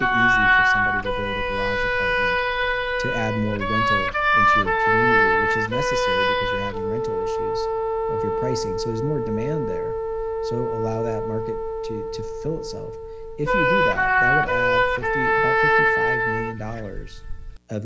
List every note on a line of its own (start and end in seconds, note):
0.00 1.03 F#4
1.04 3.59 B4
3.59 4.11 C#5
4.13 4.65 D5
4.65 5.68 A4
5.71 6.72 B4
6.72 13.45 A4
13.46 13.95 B4
13.95 14.47 F#4
14.47 14.98 B4
15.02 16.57 A4